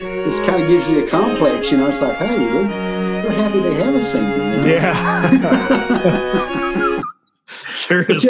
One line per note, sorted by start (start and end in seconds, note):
0.00 0.26 F#3
0.00 0.53 F#4
0.00 1.08 A#4
0.00 1.06 C#5
0.26 0.52 G#3
0.52 1.07 A#3
0.52 1.09 F4
1.08 1.62 C4
1.08 1.59 D#4
1.08 2.16 G#4
1.08 1.63 D#5
1.59 3.22 C#4
1.59 2.13 C#4
1.59 2.68 F5
2.13 2.67 A#3
2.13 3.22 A#4
2.68 3.24 F#3
2.68 3.76 D#5
3.22 3.78 G#3
3.22 3.81 C4
3.22 5.38 G#4
3.78 4.85 C#3
3.78 5.69 C#4
3.78 4.85 F5
4.85 5.39 F3
4.85 5.39 G#5
5.39 5.66 F#3
5.39 5.93 A#4
5.39 5.95 F#5
5.66 5.93 A#3
5.66 6.48 F#4
5.95 6.48 B3
5.95 6.46 D#5
5.95 7.02 G#5
6.46 7.02 C#4
6.46 7.02 F4
6.46 6.73 C#5
6.76 7.02 G#4